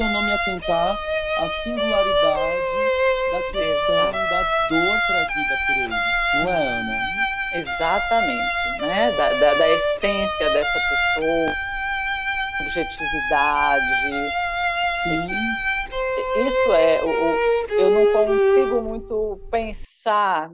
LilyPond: \new Staff \with { instrumentName = "violin" } { \time 4/4 \tempo 4 = 102 f''4 dis''2 d''4 | c''2 d''4 e''4 | f''4 g''4 f''4 g''4~ | g''4 f''2 d''4~ |
d''4 dis''4 f''4 g''4~ | g''2 gis''4 g''4 | f''2 g''4 c''4~ | c''4 ais'4 gis'4 g'4 | }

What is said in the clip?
eu não me atentar à singularidade da questão Exato. da dor trazida por ele, não é, Ana? Uhum. Exatamente, né? Da, da, da essência dessa pessoa, subjetividade. Sim. Isso é o, eu não consigo muito pensar,